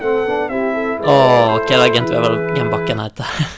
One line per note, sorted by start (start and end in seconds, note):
0.00 0.25 A3
0.00 0.26 C4
0.00 0.50 A4
0.00 0.49 F#5
0.25 0.48 B3
0.25 0.50 D4
0.48 0.97 C4
0.48 2.98 E4
0.48 0.73 G4
0.48 0.98 E5
0.73 0.98 A4
0.97 1.47 G#3
0.97 1.47 B4
0.97 1.48 D5
1.47 1.98 A3
1.47 1.97 A4
1.47 1.97 C5
1.97 2.97 E3
1.97 2.96 G#4
1.97 2.98 B4